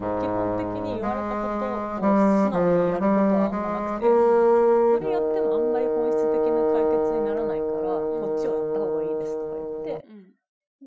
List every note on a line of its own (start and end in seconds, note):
0.00 1.00 G#2
1.01 2.00 G#3
2.00 2.50 G3
2.51 3.00 F3
3.00 3.50 G3
3.50 4.00 G#3
4.00 5.00 A#3
5.00 10.00 D#3